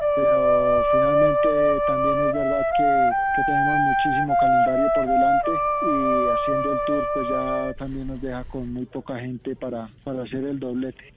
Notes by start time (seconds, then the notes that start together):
0.00 D5
2.32 E5
2.71 F5
3.10 G5
4.27 F5
4.66 E5
5.06 F5
5.43 D5